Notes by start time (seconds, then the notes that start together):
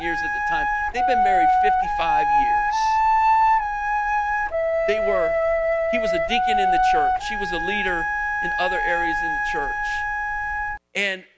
0.00 G#5
0.93 F#5
1.82 G#5
2.70 A5
3.59 G#5
4.50 E5
6.28 F#5
7.19 G#5